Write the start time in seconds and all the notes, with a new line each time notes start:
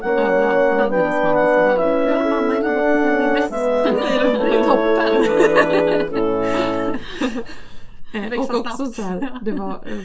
0.00 A#3 C#4 C#5 F#5
0.88 B3 D4 B4 G5
1.34 F#5
1.74 C#4 E4 E5
2.21 A4
2.62 D4 F#5
3.05 C#4
3.49 G#3 B3 B4 E5
3.94 D5
4.36 A3 E4 C#5
4.81 A4
5.23 E3 D4 B4
5.66 G#4
6.08 A2 C#4 E4 A4